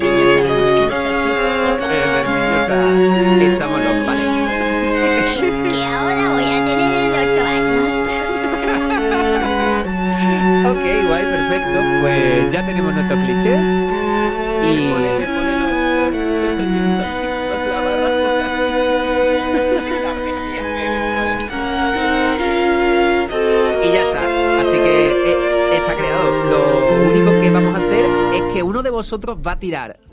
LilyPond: <<
  \new Staff \with { instrumentName = "violin" } { \time 4/4 \tempo 4 = 67 cis''8 dis''8 f''4 fis''8 f''8 ais''4 | gis''4. fis''8 f''2~ | f''2 fis''4 a''4 | gis''2 a''2~ |
a''4 gis''4 fis''2~ | fis''2. gis''4 | fis''4 f''4 dis''4 f''8 dis''8 | d''4 c''2 ais'4 | }
  \new Staff \with { instrumentName = "violin" } { \time 4/4 gis'4 cis''2.~ | cis''4 c''4 gis'2~ | gis'2 a'8 b'8 cis''4~ | cis''1~ |
cis''2. b'4~ | b'1 | ais'2 a'8 ais'8 c''4~ | c''8 ais'4. a'4 f'4 | }
  \new Staff \with { instrumentName = "viola" } { \time 4/4 f'8 fis'8 gis'4 cis'4 fis'8 f'8 | dis'8 cis'8 dis'4 cis'2~ | cis'2. fis'4~ | fis'4 f'4 fis'2~ |
fis'4 e'2 dis'4~ | dis'1 | cis'8 dis'8 f'4 fis'4 f'4~ | f'4 g'4 f'8 dis'8 d'4 | }
  \new Staff \with { instrumentName = "cello" } { \time 4/4 cis4 cis'8 c'8 ais8 gis8 fis4 | gis2 cis2~ | cis4 cis'4 a8 gis8 fis4 | cis'4 cis4 fis4. gis8 |
a8 b8 cis'8 b8 a8 fis8 b4~ | b2. gis4 | ais8 c'8 cis'4 c'8 ais8 a4 | ais4 dis4 f4 ais,4 | }
>>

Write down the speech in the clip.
niño sabe más que los adultos. El del niño está. Estamos los. Vale. Es que ahora voy a tener 8 años. Ok, guay, perfecto. Pues ya tenemos nuestros clichés. Y. Me pone, me pone los, los, los gin tonics con la barra por aquí. Yo no aprendí a hacer esto, ¿eh? Y ya está. Así que eh, está creado. Lo único que vamos a hacer es que uno de vosotros va a tirar